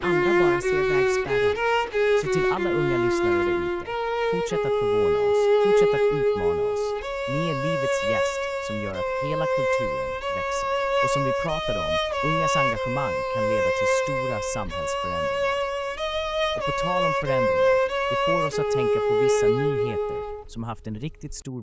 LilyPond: \new Staff \with { instrumentName = "violin" } { \time 4/4 \tempo 4 = 94 f'4 fis'4 gis'8 ais'8 gis'8 fis'8 | f'2 ais'4 gis'4~ | gis'2. cis''4~ | cis''2 c''2 |
cis''2 dis''4 cis''4 | c''2. cis''4~ | cis''4 dis''4 cis''4 c''4 | cis''4 gis'2. | }